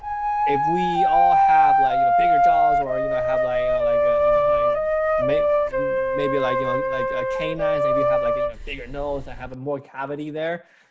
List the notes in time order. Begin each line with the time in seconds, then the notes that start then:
0.00 G#5
0.94 G5
1.88 F5
2.85 D#5
3.79 D5
4.74 D#5
5.21 D5
5.71 C5
7.57 D5